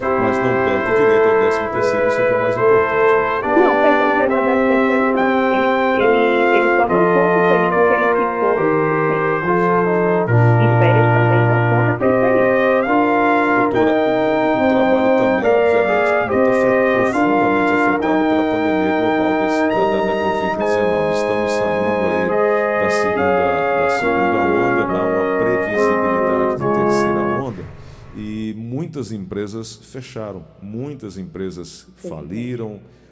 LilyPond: <<
  \new Staff \with { instrumentName = "trumpet" } { \time 4/4 \tempo 4 = 70 c''2 b'4 c''4 | d''4 e''4 g''4 f''4 | dis''4 d''8 c''2~ c''8 | ais'2 dis''4 f''4 |
g''2 f''4 dis''4 | f''4 g''2 ais''4 | gis''2 dis''4 f''4~ | f''4 dis''2 cis''4 | }
  \new Staff \with { instrumentName = "horn" } { \time 4/4 g'4 a'4 b'4 a'4 | g'2. f'4 | a'4 ais'2 a'4 | f'2 c''4 ais'4~ |
ais'4 c''4 d''4 c''4 | ais'1 | c''2. cis''4 | f'4 ais'4 gis'8 fis'8 f'4 | }
  \new Staff \with { instrumentName = "trombone" } { \time 4/4 e'1 | d'4 c'2. | f'2 g'4 f'8 dis'8 | d'2 g'4 f'4 |
dis'2 ais'8 gis'8 g'4 | f'4 dis'2.~ | dis'2 gis'2 | cis'2 c'4 gis4 | }
  \new Staff \with { instrumentName = "tuba" } { \time 4/4 c'4 a4 gis4 a4 | b4 c'2 a4 | f4 ais4 dis4 f4 | ais,2 c'4 d'4 |
dis'4 c'4 ais4 c'4 | d'4 dis'2 g4 | gis2. cis'4 | ais8 gis8 fis4 gis4 cis4 | }
>>